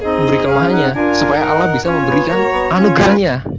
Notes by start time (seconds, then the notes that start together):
0.00 C4 D#4 G#4 D#5
0.45 C#4 F5
0.67 D#4 F#5
0.92 D4 F4 A#4 G#5
1.33 D#4 F#5
1.82 C#4 F4 C#5 G#5
2.07 B3
2.28 A#3 F#4 A#5
2.51 B3
2.71 C#4 F4 G#5
2.96 B4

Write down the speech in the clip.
memberi kelemahannya supaya Allah bisa memberikan anugerahnya,